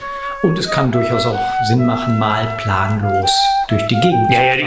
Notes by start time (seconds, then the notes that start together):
0.00 C#5
0.64 D#5
0.91 E5
1.32 F#5
1.77 E5
3.00 F5
3.21 G5
3.68 E5
3.91 F5
4.10 G5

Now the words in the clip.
Und es kann durchaus auch Sinn machen, mal planlos durch die Gegend Ja, zu ja,